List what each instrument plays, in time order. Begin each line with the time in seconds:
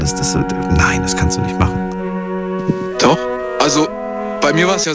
0.00 cello F#3, clarinet C#4, saxophone A#4, flute F#5
1.96 clarinet F#4, flute C#5
2.92 cello B3, saxophone B4, flute D#5
3.40 cello A#3
3.87 cello G#3, clarinet B3, flute E5
4.37 clarinet G#4